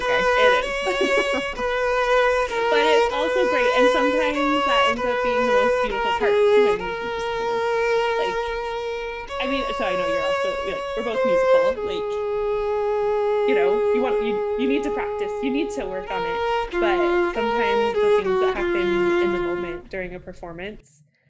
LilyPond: \new Staff \with { instrumentName = "violin" } { \time 4/4 \tempo 4 = 97 b'4 cis''4. b'4. | ais'4 b'2 cis''4 | b'4. ais'8 gis'4 ais'4~ | ais'2. cis''4~ |
cis''2 c''4 gis'4~ | gis'1~ | gis'2 ais'4 f'4 | ais'4 gis'8 fis'8 f'2 | }